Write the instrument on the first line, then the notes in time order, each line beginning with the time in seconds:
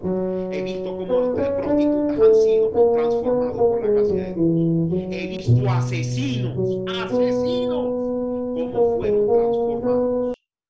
tuba
0.02 F#3
1.08 B3
1.37 C#4
1.65 D4
2.16 A3
2.73 A#3
3.24 B3
3.57 A#3
3.81 G#3
4.09 F#3
4.35 E3
4.90 F#3
5.47 B2
6.55 F#3
7.10 B3
8.73 A#3
9.01 G#3
9.27 A#3
9.82 B3